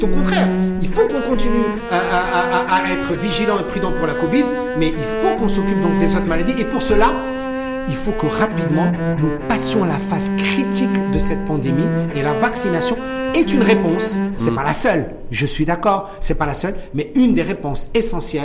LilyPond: \new Staff \with { instrumentName = "cello" } { \time 4/4 \tempo 4 = 134 fis2 b8 ais8 gis4 | ais4 b4 cis'4 ais4 | b2. a4 | g2 c'2~ |
c'2 a4 e8 f8 | e8 d8 c4 g2~ | g2 e4 a4 | b4 c'4 g4 a8 g8 | }